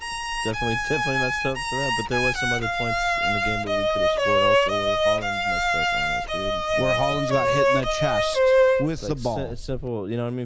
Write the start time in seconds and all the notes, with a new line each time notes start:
0.00 A#5
0.53 G#5
1.54 A#5
2.11 G#5
2.35 F#5
2.61 F5
3.66 D#5
4.17 C#5
4.68 D#5
5.21 F5
6.28 D#5
7.30 C#5
7.83 D#5
8.34 C5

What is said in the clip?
Definitely, definitely messed up for that. But there was some other points in the game where we could have scored. Also, where Hollins messed up on us, dude. Where. Hollins got hit in the chest with Like the ball. si- simple, you know what I mean?